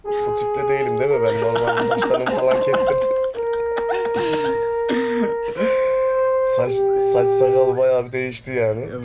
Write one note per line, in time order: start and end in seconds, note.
0.04 1.10 G#4
1.10 2.21 A#4
2.26 3.35 C5
3.35 5.56 A#4
5.56 6.65 C5
6.65 7.76 G4